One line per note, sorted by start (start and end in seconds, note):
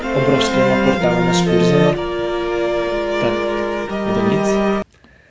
0.00 0.51 A3
0.00 0.97 C4
0.00 0.98 C5
0.00 1.46 F5
0.52 0.97 G3
0.97 1.94 F3
0.97 3.88 F4
0.97 1.45 A#4
1.45 1.93 A4
1.45 1.95 D#5
1.94 2.90 A#3
1.94 4.82 A#4
1.94 3.88 D5
2.90 3.87 G#3
3.88 4.82 G3
3.88 4.82 G4
3.88 4.82 D#5